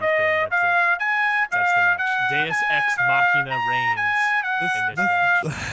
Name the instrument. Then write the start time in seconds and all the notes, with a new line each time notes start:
trumpet
0.00 D#5
0.50 F5
0.98 G#5
1.50 F5
1.97 F#5
2.49 G#5
2.97 F5
3.49 A#5
3.96 G#5
4.43 F#5
4.96 F5